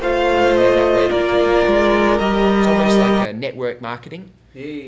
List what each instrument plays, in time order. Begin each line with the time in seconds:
0.00 cello A3, viola F4, violin C5 F5
0.56 violin D#5
1.10 cello A#3, violin A#4 D5
1.66 cello G#3
2.18 cello G3, viola G4, violin D#5